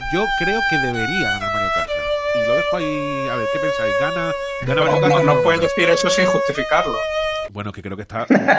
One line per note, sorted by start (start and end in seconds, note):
0.00 0.93 G5
0.93 1.40 F#5
1.40 1.87 E5
1.87 2.78 D5
2.78 4.65 C#5
4.66 5.60 B4
5.61 6.54 C#5
6.54 7.47 D#5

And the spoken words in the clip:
Yo creo que debería ganar Mario Casas. Y lo dejo ahí, a ver, ¿qué pensáis? ¿Gana, gana Mario Casas? No, no, no puedes decir eso sin justificarlo. Bueno, que creo que está